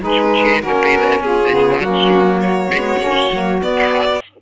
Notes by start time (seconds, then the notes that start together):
0.00 G#3 D#4 G#4 B4
0.59 A#3 C#4 F#4 A#4
0.93 B3
1.19 C#4 F4 G#4
1.50 C#3 B3
1.79 F#3 A#3 C#4 F#4
2.40 F#4 C#5
2.73 G#3 B3
2.98 A#3 C#4
3.31 F#3 A#3
3.60 B3 D5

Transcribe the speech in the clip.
to jam a bit, and they start to make those parts